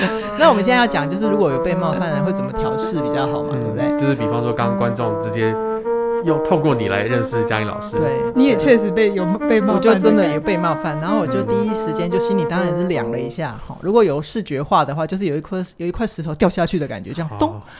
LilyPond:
\new Staff \with { instrumentName = "bassoon" } { \time 4/4 \tempo 4 = 144 a8 gis8 fis4 cis4 d8 e8 | fis4 g4 a4 d4~ | d4 d'4 d4 g4 | e4 a4 ais4 dis4 |
ais,4 c'8 ais8 gis4 ais4 | dis2 dis'8 d'8 c'4 | d'4 dis'4. d'8 c'8 ais8 | a4 ais4 f4 ais,4 | }